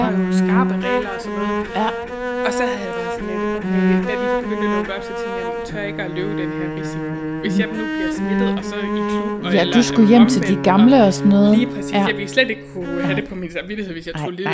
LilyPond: \new Staff \with { instrumentName = "cello" } { \time 4/4 \tempo 4 = 145 fis2 b8 ais8 gis4 | ais4 b4.~ b16 ais4 gis16~ | gis8. fis4 b4 gis4 ais16~ | ais4.~ ais16 dis2~ dis16~ |
dis2~ dis8. dis'4 g16~ | g8. gis2 cis4~ cis16~ | cis1~ | cis2. cis'4 | }